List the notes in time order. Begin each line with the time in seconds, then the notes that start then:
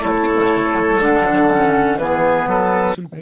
0.00 A3 E4 A4 C#5
0.99 D3 D4 F#5
1.50 C#4
1.97 E3 B3 G#4 B4
2.46 F#3 A4